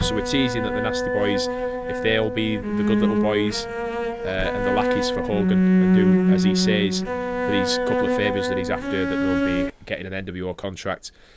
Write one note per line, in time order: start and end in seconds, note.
0.00 2.62 B3
2.62 3.50 G#3
3.50 4.38 A#3
4.43 5.31 B3
5.31 7.05 F#3
7.05 8.82 B3
8.82 9.70 C#4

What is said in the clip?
So we're teasing that the Nasty Boys, if they'll be the good little boys uh, and the lackeys for Hogan and do as he says for these couple of favours that he's after, that they'll be getting an NWO contract.